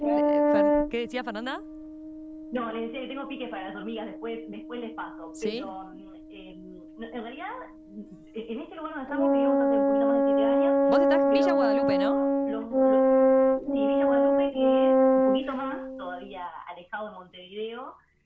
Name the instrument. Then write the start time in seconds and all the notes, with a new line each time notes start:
horn
0.00 D4
0.89 D#4
9.07 C#4
12.71 C4
13.66 C#4
14.52 C4